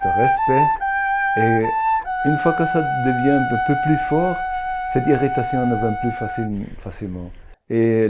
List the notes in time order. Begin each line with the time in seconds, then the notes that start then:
0.00 G5
0.36 A5
0.79 G5
1.62 A5
2.04 F#5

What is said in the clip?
de respect, et une fois que ça devient un peu plus fort, cette irritation ne vient plus facilement. Et